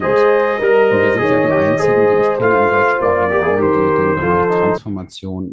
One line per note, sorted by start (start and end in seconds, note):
0.00 0.60 G#3
0.00 0.61 G#4
0.00 0.58 C5
0.00 2.40 D#5
0.58 1.19 G3
0.58 0.88 A#4
0.58 1.18 A#4
0.90 1.20 C5
1.18 1.79 D#3
1.18 1.48 G#4
1.18 1.80 C#5
1.50 1.78 G4
1.78 2.39 G#3
1.78 2.38 G#4
1.78 3.30 C5
2.39 2.98 A3
2.39 3.30 F4
2.39 3.01 F5
3.00 3.58 A#3
3.00 3.61 D5
3.30 3.42 G4
3.30 4.20 A#4
3.42 3.57 G#4
3.57 4.18 D#3
3.57 4.17 G4
3.57 4.78 C5
4.20 4.78 F3
4.20 4.49 F4
4.20 4.78 A4
4.49 4.78 D#4